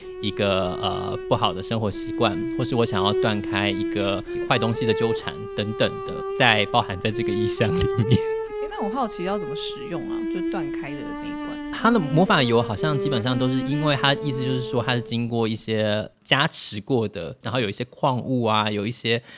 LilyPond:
\new Staff \with { instrumentName = "viola" } { \time 4/4 \tempo 4 = 127 fis'1 | e'2 fis'4 e'4~ | e'4 f'8 g'8 a'4 g'4~ | g'2. f'4 |
g'4 a'4 gis'8 a'8 gis'4~ | gis'4 e'2 d'4~ | d'4 c'4 ais4 g4 | c'4 d'8 a2~ a8 | }